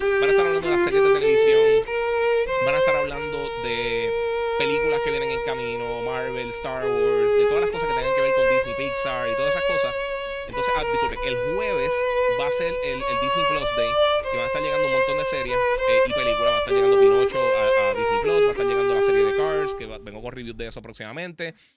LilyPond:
\new Staff \with { instrumentName = "violin" } { \time 4/4 \tempo 4 = 97 g'4 f'8 g'8 a'4 ais'4 | c''4 ais'2.~ | ais'2. gis'4~ | gis'8 ais'8 c''4 cis''2~ |
cis''4 b'8 ais'8 b'2~ | b'4 cis''4 d''4 c''4~ | c''4 b'8 c''8 d''4 g'4 | c''4 ais'8 gis'8 g'2 | }